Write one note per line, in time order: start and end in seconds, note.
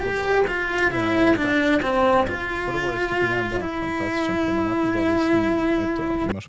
0.00 0.45 G4
0.47 0.91 F4
0.91 1.36 E4
1.36 1.81 D4
1.82 2.26 C4
2.27 3.60 F4
3.60 6.29 E4